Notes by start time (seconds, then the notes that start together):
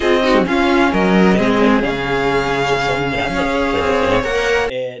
0.00 C4 F4 G#4 D#5
0.23 D#4 F#4
0.43 C#4 F4 F5
0.91 F#3 A#4 D#5
1.37 G#3 C4 G#4
1.82 C#3 C#4 F5
3.20 C#4
3.32 G#4 C#5
3.79 C4
4.22 A#3 A#4 F#5